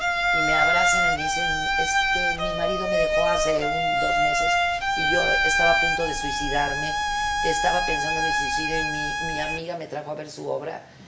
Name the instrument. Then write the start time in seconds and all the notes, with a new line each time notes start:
violin
0.00 F5
1.17 G5
2.38 D#5
3.60 F5
4.81 G5
5.99 G#5